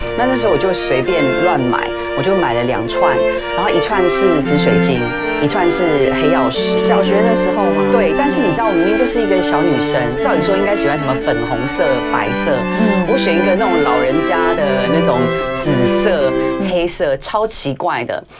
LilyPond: <<
  \new Staff \with { instrumentName = "violin" } { \time 4/4 \tempo 4 = 115 d''4. dis''8 f''4 d''4~ | d''4. c''4 d''4 e''8~ | e''8 f''4 g''4 f''4 e''8~ | e''8 d''4 c''4 b'4 a''8~ |
a''8 g''4 fis''2 e''8~ | e''4. fis''2 g''8 | a''4 g''4 f''4 e''4 | d''4 e''4 d''4 c''4 | }
  \new Staff \with { instrumentName = "violin" } { \time 4/4 ais'2 c''4 ais'4~ | ais'4. c''4 ais'8 a'8 g'8~ | g'8 a'4 ais'4 g'4.~ | g'8 a'2 g'4.~ |
g'8 a'2.~ a'8~ | a'2~ a'8 b'4. | c''4 b'4 a'4 g'8 a'8 | b'4 c''4 b'4 g'4 | }
  \new Staff \with { instrumentName = "viola" } { \time 4/4 f'1~ | f'2.~ f'8 c'8~ | c'4. d'2 c'8~ | c'8 a4 d'2 c'8 |
d'8 e'4 d'2 cis'8 | d'8 e'8 cis'8 d'2~ d'8~ | d'4 e'8 d'8 c'8 d'8 e'8 f'8 | g'2 f'4 e'4 | }
  \new Staff \with { instrumentName = "cello" } { \time 4/4 ais,4 ais4 a4 ais4~ | ais4. a4 ais4 c'8~ | c'8 f4 ais8 a8 b4 c'8~ | c'8 fis2 g4 c'8~ |
c'8 cis'4 d'4 d4 a8 | b8 cis'8 a8 d'8 cis'8 b8 a8 g8 | fis4 g4 a8 b8 c'4 | g8 f8 e8 c8 g4 c4 | }
>>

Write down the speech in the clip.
那那时候我就随便乱买，我就买了两串，然后一串是紫水晶，一串是黑曜石。小学的时候吗？对，但是你知道我明明就是一个小女生，照理说应该喜欢什么粉红色、白色，嗯，我选一个那种老人家的那种紫色、黑色，超奇怪的。